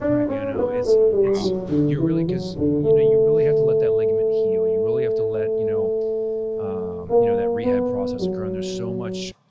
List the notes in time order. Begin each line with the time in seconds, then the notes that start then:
0.01 D4
0.28 C#4
0.58 B3
0.85 A3
1.12 G3
1.43 F#3
1.69 D3
1.99 E3
2.27 F#3
2.58 D3
2.83 A3
7.09 A#3
7.63 B3
8.19 F#3